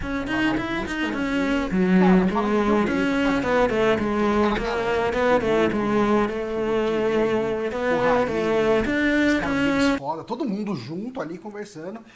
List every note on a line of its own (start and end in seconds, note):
0.02 0.27 C#4
0.27 0.55 D#4
0.57 0.85 E4
0.86 1.13 D#4
1.13 1.70 C#4
1.71 2.28 F#3
2.30 2.87 G#3
2.87 3.42 C#4
3.42 3.69 B3
3.69 3.98 A3
3.98 4.56 G#3
4.57 5.13 A#3
5.13 5.41 B3
5.41 5.70 A3
5.72 6.29 G#3
6.29 7.71 A3
7.71 8.27 B3
8.27 8.84 A3
8.85 9.42 D4
9.43 9.98 C#4